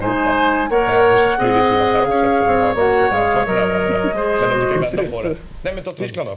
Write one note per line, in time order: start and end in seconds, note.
0.00 0.69 G#3
0.00 0.69 D#4
0.00 0.69 C5
0.00 0.70 G#5
0.69 1.37 A#3
0.69 1.37 A#4
0.69 1.38 C#5
0.69 2.04 F#5
1.37 2.06 C4
1.37 2.75 G#4
1.37 2.07 D#5
2.04 2.42 C#4
2.04 4.15 C#5
2.04 2.73 F5
2.46 2.74 C4
2.74 3.09 A#3
2.74 3.10 F#4
2.74 3.12 F#5
3.11 3.45 G#3
3.11 3.45 G#4
3.11 3.45 F5
3.45 4.12 F#3
3.45 4.14 A#4
3.45 4.83 D#5
4.12 4.81 G#3
4.12 4.49 G#4
4.12 4.84 C5
4.49 4.84 F#4